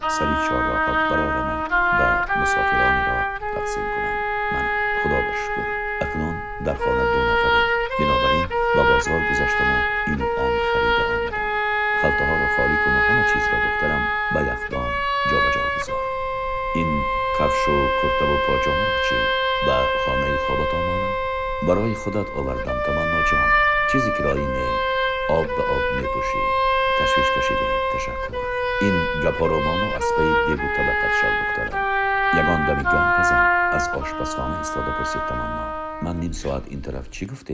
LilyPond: \new Staff \with { instrumentName = "oboe" } { \time 4/4 \tempo 4 = 53 dis'4. f'8 g'4 gis'4~ | gis'2 ais'4 c''8 ais'8 | gis'4 ais'4 gis'2~ | gis'4 cis''4 c''2~ |
c''1 | d''4. c''4 b'8 c''4~ | c''4 b'4 c''8 ais'8 gis'4 | g'4 f'4 dis'2 | }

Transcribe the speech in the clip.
سری چار راه برارم و به مسافرانی را تقسیم کنم. من خدا بشکر اکنون در خانه دو نفریم. بنابراین به بازار گذشتم و این و آن خریده آمدم. خلطه ها را خالی کن و همه چیز را دخترم به یخدان جابجا گذار. این کفش و کرته و پاجامه را چی؟ به خانه خوابت آمانم؟ برای خودت آوردم تمنا جان. چیزی که رایی نه آب به آب می پوشی تشویش کشیده تشکر. این گپارومان و اسپه دیگو طبقت شو دخترم. یگان دمی گرم پزم. از آشپزخانه استاده پرسید تمنا. من نیم ساعت این طرف چی گفته